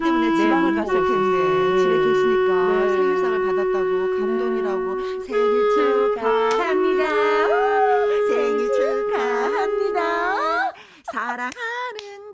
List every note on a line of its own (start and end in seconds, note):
0.00 0.84 E4
0.84 5.25 F#4
5.29 6.18 G#4
6.20 6.64 A4
6.64 7.07 F#4
7.07 10.59 G#4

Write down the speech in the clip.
때문에 네, 지방을 네, 갔을 텐데 네. 집에 계시니까 네. 생일상을 받았다고 감동이라고 네. 생일 축하합니다. 생일 축하합니다. 사랑하는